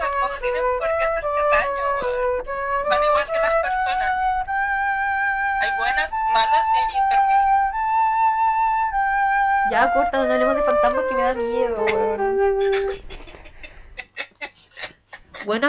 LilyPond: \new Staff \with { instrumentName = "flute" } { \time 4/4 \tempo 4 = 148 cis''4 b'4 e''4 d''4 | cis''4 b'4 cis''4 d''4 | e''4 fis''2 g''4~ | g''2. a''4~ |
a''4 g''2 a''4~ | a''2 g''2 | f''4 dis''4 d''4 c''4 | ais'4 a'4 g'2 | }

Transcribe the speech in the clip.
tampoco tienen por qué hacerte daño, weón. Son igual que las personas. Hay buenas, malas y hay intermedias. Ya, corta, no hablemos de fantasmas que me da miedo, weón. Bueno,